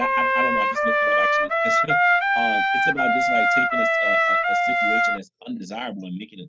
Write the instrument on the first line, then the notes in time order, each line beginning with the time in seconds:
trumpet
0.00 C5
0.74 D5
1.49 E5
1.88 F5
2.20 G5
2.96 F5
3.70 E5
4.43 F5